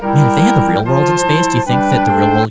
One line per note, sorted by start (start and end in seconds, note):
0.00 0.83 G3
0.00 0.83 E4
0.00 0.82 A#4
0.00 0.85 G5
0.83 1.65 F3
0.83 1.22 F4
0.83 1.66 C5
0.83 1.65 A5
1.22 1.63 E4
1.65 2.08 G3
1.65 2.45 D4
1.65 2.07 B4
1.65 2.45 G5
2.07 2.45 A3
2.07 2.45 C5